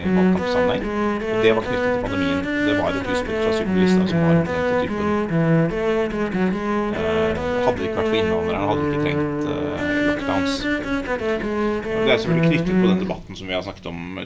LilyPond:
\new Staff \with { instrumentName = "cello" } { \time 4/4 \tempo 4 = 147 fis4 b4 gis4 a4 | b4 cis'4 d'4 cis'8 b8 | a4 fis4 e4 b4 | gis4 e4 a4 gis8 fis8 |
gis4 a4 b4 a4~ | a4 d2. | d'4 cis'4 d'8 cis'8 b8 a8 | gis4 a4 e4 fis4 | }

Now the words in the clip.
i valgkampsammenheng. Og det var knyttet til pandemien. Det var et utspill fra Sylvi Listhaug som var omtrent av typen eh, Hadde det ikke vært for innvandrerne, hadde vi ikke trengt eh, lockdowns. Det er selvfølgelig knyttet på den debatten som vi har snakket om